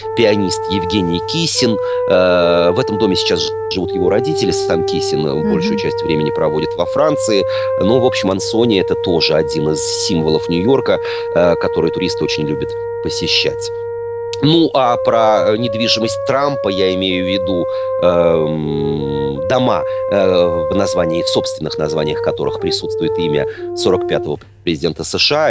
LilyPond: \new Staff \with { instrumentName = "horn" } { \time 4/4 \tempo 4 = 79 a'2 b'4 a'4~ | a'4 g'2 ais'4~ | ais'4 c''2 ais'4~ | ais'1~ |
ais'2.~ ais'8 c''8~ | c''8 cis''2 c''4.~ | c''8 gis'8 ais'8 c''2~ c''8~ | c''8 ais'4 a'16 g'16 a'4 f'4 | }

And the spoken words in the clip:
пианист Евгений Кисин. Э, в этом доме сейчас живут его родители. Сам Кисин mm-hmm. большую часть времени проводит во Франции. Ну, в общем, Ансони– это тоже один из символов Нью-Йорка, э, который туристы очень любят посещать. Ну, а про недвижимость Трампа я имею в виду э, дома, э, в названии, в собственных названиях которых присутствует имя 45-го президента США.